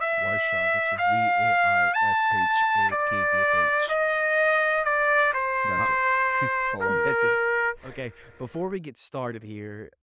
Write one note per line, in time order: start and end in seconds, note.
0.00 0.97 E5
0.97 1.94 F5
1.94 2.90 A5
2.91 3.88 D5
3.88 4.84 D#5
4.84 5.33 D5
5.33 6.78 C5
6.80 7.76 A#4